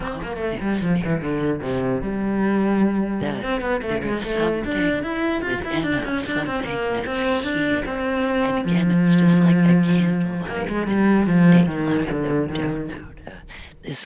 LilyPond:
\new Staff \with { instrumentName = "cello" } { \time 4/4 \tempo 4 = 149 c'8 ais8 a8 g8 f8 e8 d4 | c4 g2.~ | g8 c'8 b8 a8 gis8 a4 d'8~ | d'8 e'4 f'8 e'8 d'8 cis'8 d'8 |
c'8 ais4 c'4 d'4 c'8~ | c'4. f2~ f8~ | f2 ais8 gis8 g4 | f4 dis4 d4 dis4 | }